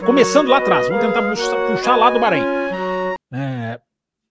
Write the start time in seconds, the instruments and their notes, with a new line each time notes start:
0.00 bassoon F#3, clarinet F#4, horn A#4, trumpet C#5
0.46 bassoon B3, horn B4, trumpet D#5
0.90 bassoon A#3, clarinet G#4, trumpet F5
1.14 bassoon G#3
1.34 bassoon A#3, clarinet F#4, trumpet F#5
1.40 horn C#5
1.81 bassoon B3, horn D#5, trumpet G#5
2.26 bassoon C#4, clarinet F4, horn C#5
2.70 bassoon F#3, clarinet F#4, trumpet A#5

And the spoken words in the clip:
Começando lá atrás, vamos tentar puxar, puxar lá do Bahrein. É,